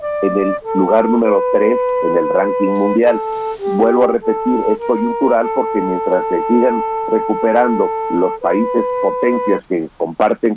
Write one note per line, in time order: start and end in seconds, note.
0.00 0.60 D5
0.61 1.21 A4
1.21 2.99 B4
2.99 3.56 A4
3.56 4.16 G4
4.21 4.77 A4
4.77 5.37 A#4
5.39 8.39 A4
8.41 9.59 B4